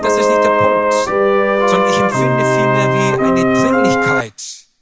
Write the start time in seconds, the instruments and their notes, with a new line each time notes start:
0.00 tuba G#3, trombone D#4, trumpet C5, horn C5
1.05 tuba G3, trombone G4, horn B4, trumpet D5
1.60 trombone F4
2.11 tuba C3, trombone D#4, horn G4, trumpet C5
3.17 trombone C4, tuba C4, trumpet D#5
3.70 horn G#4, trumpet F5